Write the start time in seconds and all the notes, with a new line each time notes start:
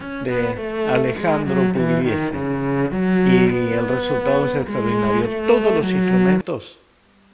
0.00 C#4
0.28 B3
0.56 A3
1.17 G#3
1.46 F#3
1.78 E3
2.04 D#3
2.33 C#3
2.91 F#3
3.50 B3
4.67 G#3
5.24 A3
5.82 F#3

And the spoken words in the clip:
de Alejandro Pugliese y el resultado es extraordinario. Todos los instrumentos